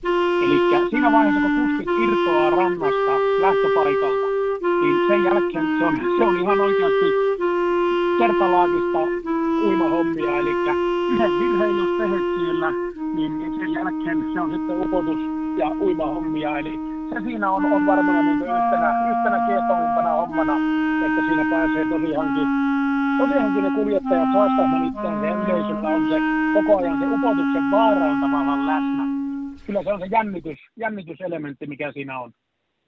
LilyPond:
\new Staff \with { instrumentName = "clarinet" } { \time 4/4 \tempo 4 = 65 f'4 d'4 f'4 g'4~ | g'4 f'4 dis'8 f'8 g'4 | f'2 e'4 f'4~ | f'2 dis'2~ |
dis'2. d'4 | ais2 dis'2 | cis'2 c'4 gis4 | dis'4 cis'2. | }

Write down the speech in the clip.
Eli siinä vaiheessa, kun kuskit irtoaa rannasta lähtöpaikalta, niin sen jälkeen se on, se on ihan oikeasti kertalaakista uimahommia, eli yhden virheen jos tehet siellä, niin sen jälkeen se on sitten upotus ja uimahommia, eli se siinä on, on varmana niin yhtenä, yhtenä kiehtovimpana hommana, että siinä pääsee tosiaankin, tosiaankin ne kuljettajat haastamaan itseänsä ja yleisöllä on se koko ajan se upotuksen vaara on tavallaan läsnä. Kyllä se on se jännitys, jännityselementti, mikä siinä on